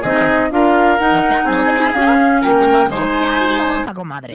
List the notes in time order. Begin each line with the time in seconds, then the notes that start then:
0.00 C4 D#4 G#4 D#5
0.50 D4 F4 A#4 F5
0.98 D#4 F#5
1.44 C4 G#4 G#5
1.93 C#4 F5
2.41 A#3 A#4 G5
2.89 G#3 D#4 C5 G#5